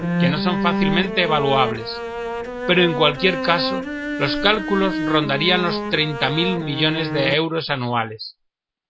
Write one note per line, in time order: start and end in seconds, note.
0.00 0.33 F3
0.33 1.03 G3
1.05 1.75 A3
1.76 2.45 A#3
2.45 3.14 B3
3.15 3.83 C4
3.83 4.53 D4
4.55 5.23 D#4
5.23 5.92 G#3
5.96 6.60 A#3
6.60 7.30 D#3